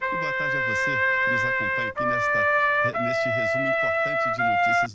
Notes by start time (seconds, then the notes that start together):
0.00 C5
1.96 D5
2.93 E5
4.38 F5